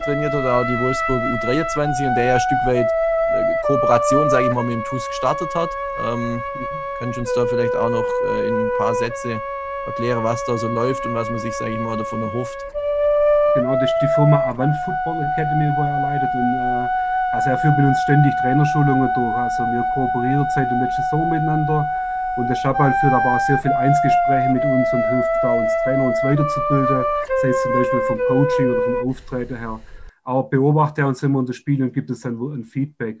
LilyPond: \new Staff \with { instrumentName = "flute" } { \time 4/4 \tempo 4 = 66 e''2 fis''4 e''4 | d''4 cis''2. | b'2 cis''2~ | cis''2 d''4 e''4 |
fis''1~ | fis''1~ | fis''4 g''4 f''4 e''4~ | e''4 d''4 c''4 b'4 | }